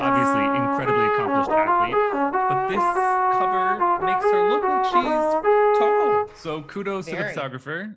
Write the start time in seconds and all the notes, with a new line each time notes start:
0.00 C#4
0.84 G#4
1.26 C#4
1.49 D#4
1.67 F4
1.92 G#4
2.12 C#4
2.32 F#4
2.76 F4
2.95 F#4
3.79 F4
4.01 F#4
4.21 G#4
4.62 F#4
4.92 F4
5.04 D#4
5.43 G#4